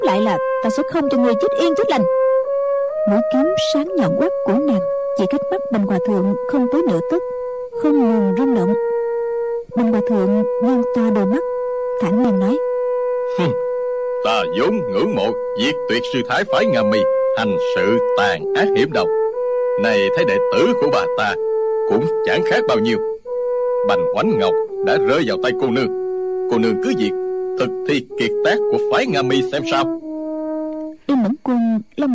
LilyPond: \new Staff \with { instrumentName = "horn" } { \time 4/4 \tempo 4 = 62 c''4 cis''4 c''8 cis''8 dis''4 | cis''2 b'2 | ais'2 b'2~ | b'1~ |
b'4 c''4 b'4 g'8 a'8 | b'2 a'2 | b'4 a'8 g'8 fis'2~ | fis'4 gis'4 fis'8 e'8 dis'4 | }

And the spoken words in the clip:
lại là ta sẽ không cho người chết yên chết lành. Mũi kiếm sáng nhọn quắc của nàng chỉ cách mắt bình hòa thượng không tới nửa tấc không ngừng rung động. Bình hòa thượng dương to đôi mắt, thản nhiên nói ta vốn ngưỡng mộ diệt tuyệt sư thái phái nga mì." Hành sự tàn ác hiểm độc. Này thấy đệ tử của bà ta cũng chẳng khác bao nhiêu. Bành oánh ngọc đã rơi vào tay cô nương. Cô nương cứ việc thực thi kiệt tác của phái nga mi xem sao. Đinh mẫn quân lông